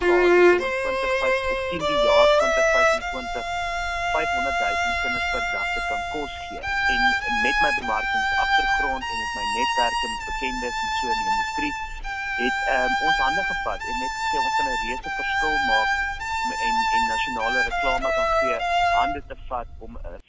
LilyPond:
\new Staff \with { instrumentName = "violin" } { \time 4/4 \tempo 4 = 100 f'4 c''2 d''4 | e''4 f''2.~ | f''2. g''4 | gis''4 g''2 ais''4~ |
ais''4 a''2. | g''2. a''4~ | a''4 g''2 a''4~ | a''4 g''8 f''8 e''4 f''4 | }